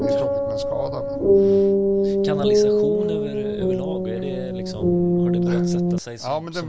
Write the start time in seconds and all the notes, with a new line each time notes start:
0.00 C#4
1.23 G3
2.41 G#3
3.58 F#3
4.81 F3